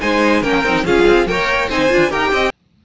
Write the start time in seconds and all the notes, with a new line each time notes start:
0.00 G#3 D#4 C5 G#5
0.42 A#3 C#4 A#4 G5
0.63 C4 D#4
0.84 C#4 F4 G#4 F5
1.07 C4
1.27 A#3 A#4 C#5 G5
1.69 C4 D#4 C5 G#5
1.89 D4 F4
2.09 D#4 G4 A#4 G5
2.32 C4 D#5